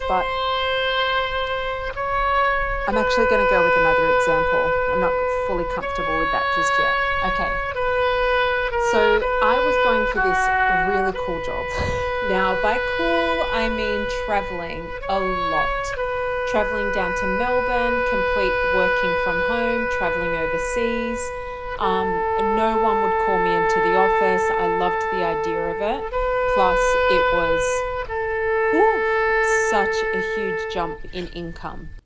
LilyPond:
\new Staff \with { instrumentName = "oboe" } { \time 4/4 \tempo 4 = 62 c''2 cis''4 b'4~ | b'2 cis''2 | b'4 ais'8 b'4 fis'4 b'8~ | b'2.~ b'8 cis''8~ |
cis''8 b'2.~ b'8~ | b'2~ b'8 a'4.~ | a'2. b'4~ | b'4 a'2. | }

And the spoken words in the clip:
But I'm actually going to go with another example. I'm not fully comfortable with that just yet. Okay. So I was going for this really cool job. now, by cool, I mean traveling a lot. Traveling down to Melbourne, complete working from home, traveling overseas. Um, no one would call me into the office. I loved the idea of it. Plus, it was whew, such a huge jump in income.